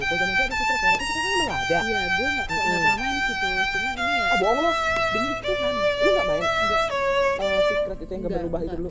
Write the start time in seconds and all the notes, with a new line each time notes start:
0.00 G5
0.50 A5
0.99 A#5
1.49 G5
2.49 A5
2.98 G5
3.96 F5
4.43 E5
5.43 D5
6.41 E5
6.89 C#5
7.41 D5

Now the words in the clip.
Kok zaman dulu ada secret ya, tapi secret kan udah nggak ada. Iya, gue nggak nggak Mm-mm. pernah main situ. Cuma ini ya Ah bohong loh, demi Tuhan, lu nggak main nggak eh, secret itu yang nggak berubah itu nggak, dulu?